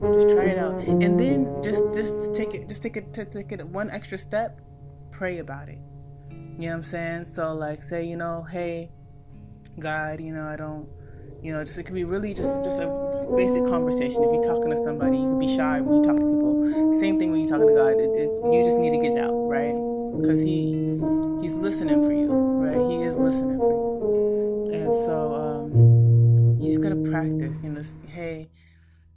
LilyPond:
\new Staff \with { instrumentName = "tuba" } { \time 4/4 \tempo 4 = 70 gis8 fis8 f8 cis8 gis4 cis4~ | cis1~ | cis1~ | cis2~ cis8 cis'4 b8~ |
b8 ais4 c'4 d'4 dis'8~ | dis'8 a4 ais2 dis8~ | dis8 dis'4 d'8 c'8 b8 c'8 ais8 | gis4 ais4 ais,4 dis4 | }